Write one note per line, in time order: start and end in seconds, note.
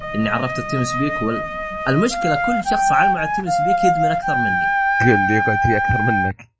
0.00 2.10 D#5
2.10 2.62 F5
2.65 3.15 G5
3.15 3.41 G#5
3.45 4.21 F5
4.21 6.31 G5